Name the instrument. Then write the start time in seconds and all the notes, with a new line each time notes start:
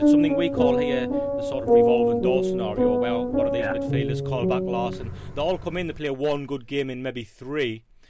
tuba
0.00 D4
0.28 C#4
0.57 B3
1.10 C#4
1.67 A#3
2.21 F#3
2.77 B3
3.33 C#4
3.88 C#3
4.41 F#3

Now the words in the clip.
It's something we call here the sort of revolving door scenario, where one of these yeah. midfielders, back, Larsson, they all come in to play one good game in maybe three,